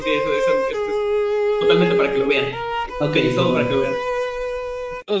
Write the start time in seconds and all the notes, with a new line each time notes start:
0.00 C5
0.72 G#4
2.51 A#4
2.88 B4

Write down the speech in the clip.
sí, eso, eso, esto es totalmente para que lo vean. Ok, Pensado para que lo vean. O